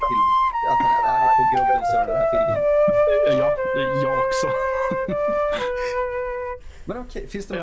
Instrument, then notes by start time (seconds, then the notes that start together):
flute
0.00 C6
0.52 A#5
1.03 A5
1.54 G5
1.80 F5
2.06 E5
2.55 D5
3.56 C5
5.08 D5
5.58 B4